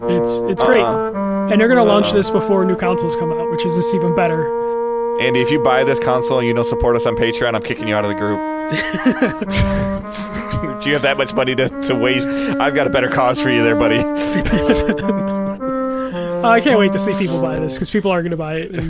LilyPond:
\new Staff \with { instrumentName = "bassoon" } { \time 4/4 \tempo 4 = 108 ais,4 ais8 a8 g4 f4 | a4 ais2.~ | ais1~ | ais2 dis'2~ |
dis'4 g4 gis2~ | gis4 cis'2. | d'2 d4 g4 | c'4 f4 g4 c4 | }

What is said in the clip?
it's it's great. Uh-uh. And they're gonna launch uh-uh. this before new consoles come out, which is just even better. Andy, if you buy this console and you don't support us on Patreon, I'm kicking you out of the group. if you have that much money to, to waste, I've got a better cause for you there, buddy. I can't wait to see people buy this because people are gonna buy it and